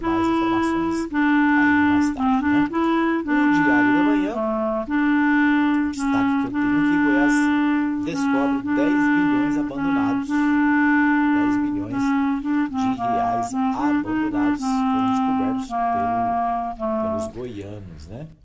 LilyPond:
\new Staff \with { instrumentName = "clarinet" } { \time 4/4 \tempo 4 = 111 e'2 d'2 | c'8 d'8 e'4 d'2 | a4 d'2 cis'4 | d'2. cis'4 |
d'2 cis'4 d'4~ | d'2 cis'4 d'8 c'8 | ais4 c'8 d'8 dis'8 d'8 c'4~ | c'4 ais2 a4 | }